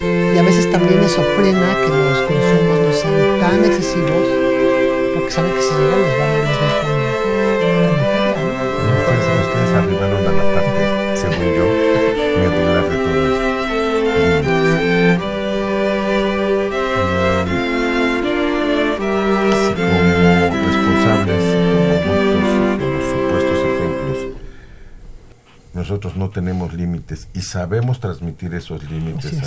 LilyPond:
<<
  \new Staff \with { instrumentName = "violin" } { \time 4/4 \tempo 4 = 79 c''4 d''4 e''8 f''8 d''4~ | d''4 c''2 e''4~ | e''2 d''4 e''4~ | e''4 d''2 c''4 |
d''4 e''4. f''8 g''4 | d''2 e''4 f''4 | d''4 e''4 f''4 e''4 | d''2 c''2 | }
  \new Staff \with { instrumentName = "violin" } { \time 4/4 a'4 b'4 c''2 | b'4 g'2 c''4~ | c''8 d''8 c''4. b'8 c''4~ | c''4 b'2 a'4~ |
a'8 g'4. a'4 g'8 a'8 | b'2 c''4 f'4~ | f'4 ais'4 a'4 e'4 | a'4 g'8 f'8 e'2 | }
  \new Staff \with { instrumentName = "viola" } { \time 4/4 f'2 g'4 a'4 | g'8 f'8 e'2 g'4 | a'8 b'8 a'4. g'4.~ | g'2. e'4 |
d'4 c'2. | g'2. c'4 | d'4 g'4 c'2~ | c'4 b4 g2 | }
  \new Staff \with { instrumentName = "cello" } { \time 4/4 f4 e8 d8 c4 f8 d8 | g4 c2 c'8 b8 | a8 gis8 a8 g8 f8 g8 c8 d8 | e8 f8 g2 a4 |
b4 c'4 a4 e8 f8 | g2 c'8 ais8 a4 | ais8 a8 g4 f4 g4 | f4 g4 c2 | }
>>